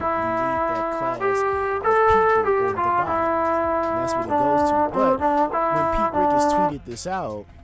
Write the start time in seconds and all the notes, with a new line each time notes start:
0.00 E4
1.19 G4
1.83 A4
2.44 G4
2.76 F4
3.06 E4
4.28 D4
4.93 C4
5.19 D4
5.52 E4
6.12 D4